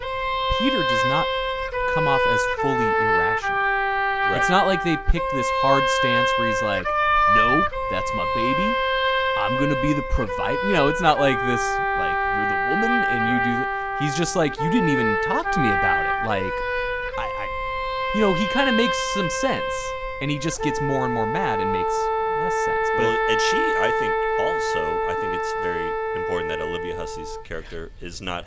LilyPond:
\new Staff \with { instrumentName = "oboe" } { \time 4/4 \tempo 4 = 70 c''2 b'4 a'4 | g'2 c''2 | d''4 c''2. | b'4 g'2.~ |
g'4 a'4 g'4 b'4 | c''1 | a'1~ | a'1 | }